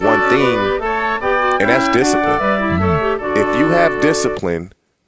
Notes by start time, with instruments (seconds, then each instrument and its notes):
0.00 bassoon D4, clarinet F#4, oboe A4, flute D5
0.20 bassoon C#4
0.39 bassoon B3, oboe B4
0.60 clarinet G4
0.78 bassoon A3, clarinet A4, flute A5
0.84 oboe C#5
1.20 bassoon B3, clarinet G4, oboe D5, flute G5
1.38 clarinet F#4
1.59 bassoon C#4, clarinet E4, oboe E5
1.98 bassoon D4, clarinet F#4, oboe D5, flute F#5
2.22 clarinet A4
2.38 bassoon G3, clarinet B4, flute E5
2.59 clarinet E4
2.78 bassoon A3, clarinet A4, oboe C#5
3.00 clarinet G4
3.17 bassoon D3, clarinet F#4, oboe A4, flute D5